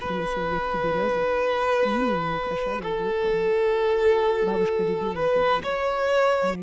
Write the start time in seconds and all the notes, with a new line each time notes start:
0.00 B4
2.82 A4
5.15 B4
5.63 C#5